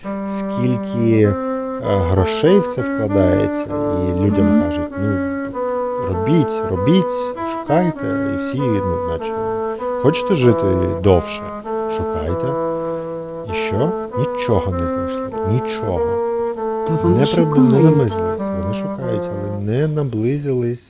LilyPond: \new Staff \with { instrumentName = "bassoon" } { \time 4/4 \tempo 4 = 98 g2 c'4 b8 a8 | b8 cis'8 d'4 d4 d'4 | cis'4 b4 a4 b4 | e'8 dis'8 cis'4 b4 a4 |
b4 e4 gis4 a4 | e2 a4 b4 | c'4 a4 ais4 a4~ | a4 ais8 a8 g4 f4 | }